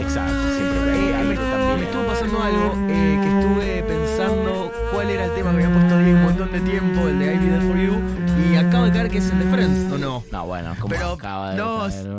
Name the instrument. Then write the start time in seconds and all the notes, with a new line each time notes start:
cello
0.00 C#4
1.35 C4
1.79 A#3
2.26 G#3
2.71 G3
3.63 A3
4.54 A#3
5.43 F3
6.34 F#3
8.17 F3
9.08 F#3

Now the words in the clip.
Exacto, siempre Eh, el aire me, también. me estuvo pasando algo eh, que estuve pensando cuál era el tema que había puesto Diego un montón de tiempo, el de I'll Be There For You, y acabo de caer que es el de Friends, ¿o no? No, bueno, como Pero, acaba de no, caer?